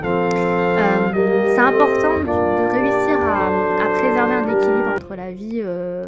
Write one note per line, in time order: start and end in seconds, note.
0.00 1.12 F3
0.00 1.12 C4
0.00 1.11 A4
0.00 1.12 F5
1.12 1.67 G3
1.12 1.68 A#3
1.12 2.23 G4
1.12 2.23 D#5
1.68 2.24 A3
1.68 2.24 C4
2.23 3.35 A#3
2.23 4.98 D4
2.23 2.77 F4
2.23 3.34 D5
2.77 3.33 G4
3.34 4.46 F#3
3.34 4.47 A4
3.34 4.45 C5
4.47 4.98 G3
4.47 4.98 G4
4.47 4.98 A#4